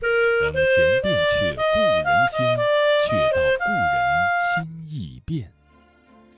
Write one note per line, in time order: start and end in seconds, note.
0.01 0.53 A#4
0.54 1.03 C5
1.03 1.54 D5
1.56 2.04 D#5
2.04 2.30 F5
2.31 2.56 D#5
2.56 3.07 D5
3.07 3.31 D#5
3.31 3.57 C5
3.59 4.62 F5